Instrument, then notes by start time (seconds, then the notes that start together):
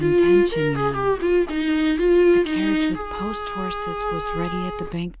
viola
0.00 F4
0.51 A#4
0.76 G#4
0.93 G4
1.21 F4
1.49 D#4
1.98 F4
2.45 D#4
2.94 G#4